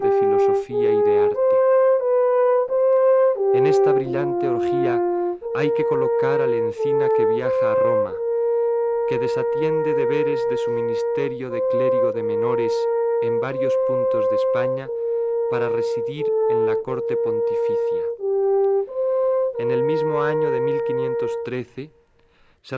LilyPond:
\new Staff \with { instrumentName = "horn" } { \time 4/4 \tempo 4 = 89 g'4 gis'4 c''4 b'4 | c''4 g'4 f'2 | ais'2 a'4 c''4 | ais'1~ |
ais'4 c''4 ais'2 | c''2 ais'2 | a'4 ais'2 g'4 | c''4 ais'2. | }